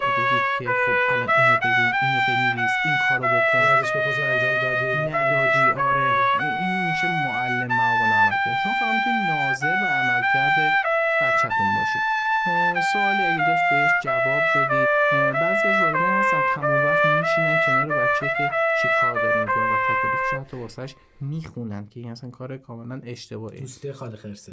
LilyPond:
\new Staff \with { instrumentName = "trumpet" } { \time 4/4 \tempo 4 = 94 cis''4 b'4 e''8 fis''8 g''4 | fis''4 e''4 dis''2 | e''4 cis''4 fis''2 | a''4 g''2 fis''4 |
g''4 e''4 a''2 | g''4 f''4 e''4 d''4 | e''4 c''4 d''4 e''4 | d''8 e''16 f''16 e''4 d''8 c''4. | }